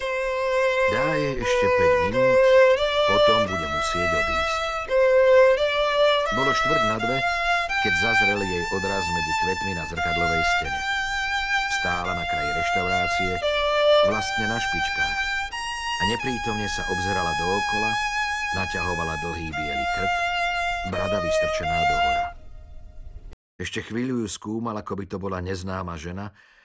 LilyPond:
\new Staff \with { instrumentName = "violin" } { \time 4/4 \tempo 4 = 86 c''2 b'4 c''4 | d''4 e''2 c''4 | d''4 e''4 f''4 g''4 | a''2~ a''16 f''4 g''8.~ |
g''4~ g''16 f''2 d''8.~ | d''16 g''2 ais''4 gis''8.~ | gis''1 | f''2 dis''4 f''4 | }